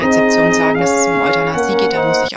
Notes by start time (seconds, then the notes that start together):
0.00 C4 D#4 G#4 D#5
0.74 C#4 F5
1.53 A#3 A#4 F#5
1.91 D#4 C5